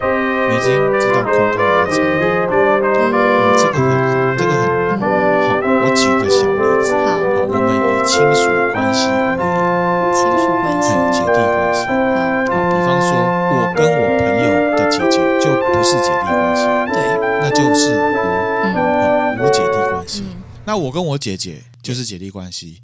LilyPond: <<
  \new Staff \with { instrumentName = "trumpet" } { \time 4/4 \tempo 4 = 96 dis''4. d''8 c''8 d''8 dis''4 | d''8 c''8 d''4 c''2 | d''4 e''4 d''2 | e''4 f''4 g''4 a''4~ |
a''2 g''2 | a''2 f''2 | g''4 a''4 g''4 a''8 g''8 | a''2 g''4 fis''4 | }
  \new Staff \with { instrumentName = "horn" } { \time 4/4 c''4 b'4 c''8 b'8 c''4~ | c''4 b'4 g'4 a'4 | g'1~ | g'4 f'4 c''2~ |
c''4 d''2 c''4~ | c''2 d''2 | c''2 d''4 a'4~ | a'2 d''4 cis''4 | }
  \new Staff \with { instrumentName = "trombone" } { \time 4/4 g'4.~ g'16 f'16 dis'8 f'8 g'8 gis'8 | d'8 dis'8 f'4 e'4 f'4 | d'4 c'4 b8 c'8 d'8 b8 | c'2 e'4 f'4~ |
f'2. e'4 | f'2 ais'4. a'8 | g'4 f'2 e'4 | d'4 e'4 d'4 fis'4 | }
  \new Staff \with { instrumentName = "tuba" } { \time 4/4 c'4 g4 gis4 dis8 f8 | g2 c4 f4 | b4 c'4 g8 a8 b8 g8 | c'8 ais8 a4 c'4 f4 |
f'8 e'8 d'8 c'8 ais4 c'4 | f2 ais8 c'8 d'4 | e'4 f'4 b4 cis'4 | d'4 cis'4 b4 a4 | }
>>